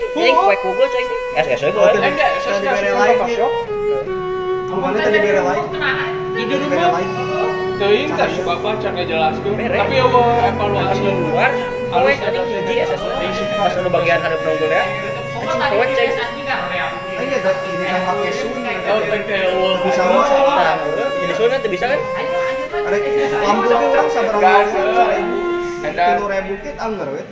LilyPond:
\new Staff \with { instrumentName = "violin" } { \time 4/4 \tempo 4 = 74 b'2 cis''4. b'8 | ais'8 gis'8 fis'4 gis'4 fis'4~ | fis'1 | ais'4 b'2 ais'4 |
dis''4 cis''2 c''4 | cis''1 | c''4 cis''2 c''4 | gis'4 ais'4 gis'8 fis'8 f'4 | }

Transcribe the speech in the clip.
Jadi poek unggul cai teh. SS ku Oh, aing. Like-nya. Photoshop. Bukannya tadi bere lain. Jadi rumah. Teuing teh si bapak can ngajelaskeun. Tapi ya bawa evaluasi luar. Kowe tadi hiji ya, asesna iya, pas anu bagian hareup nonggol ya. Kowe cek. Aing oh, ini teh make sun. Oh, teh eueuh bisa wae. Jadi sun bisa kan? Arek lampu ge urang sabaraha? 1000. Eta 3000 kit anggar we.